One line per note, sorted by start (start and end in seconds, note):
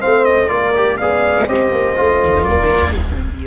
0.00 0.51 A3
0.00 0.48 C4
0.00 0.49 C5
0.00 0.24 F5
0.24 0.49 D#5
0.48 1.00 A#3
0.48 0.72 F4
0.48 0.98 A#4
0.48 0.97 D5
0.75 0.99 G4
0.97 1.47 B3
0.97 1.47 G#4
0.97 1.47 D5
0.97 1.46 F5
1.47 1.71 C4
1.47 1.95 G4
1.47 2.43 C5
1.47 2.44 D#5
1.71 1.96 A#3
1.95 2.46 A3
1.95 2.92 F4
2.43 2.92 A#3
2.43 2.91 A#4
2.43 2.92 D5